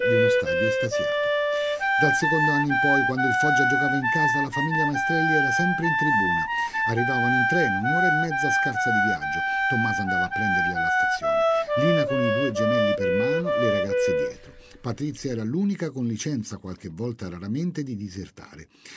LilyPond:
\new Staff \with { instrumentName = "clarinet" } { \time 4/4 \tempo 4 = 134 b'4 c''4 d''2 | g''4 a''4 g''4 fis''4~ | fis''4 a''4 ais''8 a''8 g''4~ | g''4 a''4. ais''8 a''8 g''8~ |
g''4. fis''4 g''4 fis''8~ | fis''8 g''2 fis''8 g''4 | fis''4 e''4 d''4 cis''4 | d''4 b'4 d''4 b'4 | }